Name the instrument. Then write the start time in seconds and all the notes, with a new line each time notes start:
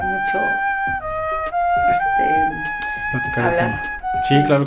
flute
0.00 G5
1.00 D#5
1.51 F5
1.99 G5
2.49 G#5
4.00 F#5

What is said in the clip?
mucho este platicar el tema. Sí, claro